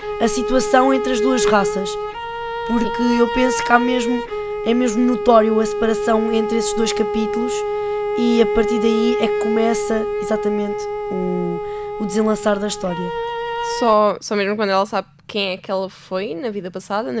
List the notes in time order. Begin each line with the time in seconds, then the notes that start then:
0.00 G#4
2.13 A#4
4.28 G#4
12.88 A#4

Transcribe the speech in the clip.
a situação entre as duas raças. Porque eu penso que há mesmo, é mesmo notório a separação entre esses dois capítulos e a partir daí é que começa exatamente o, o desenlaçar da história. Só, só mesmo quando ela sabe quem é que ela foi na vida passada, na